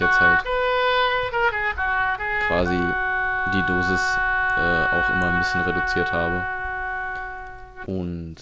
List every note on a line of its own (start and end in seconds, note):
0.00 0.42 F#4
0.45 1.32 B4
1.32 1.51 A#4
1.51 1.73 G#4
1.76 2.18 F#4
2.18 2.62 G#4
2.64 7.86 F#4